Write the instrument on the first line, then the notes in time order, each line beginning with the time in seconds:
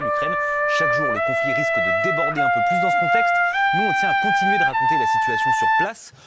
trumpet
0.00 D5
1.15 E5
2.35 F5
3.52 G5
4.72 A5